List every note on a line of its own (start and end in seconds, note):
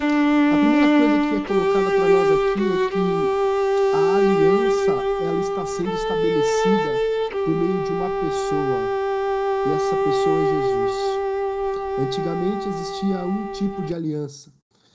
0.00 1.46 D4
1.47 2.57 G4
2.58 2.91 F#4
2.91 5.84 G4
5.84 7.31 A4
7.32 13.91 G4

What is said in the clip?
A primeira coisa que é colocada para nós aqui é que a aliança ela está sendo estabelecida por meio de uma pessoa. E essa pessoa é Jesus. Antigamente existia um tipo de aliança,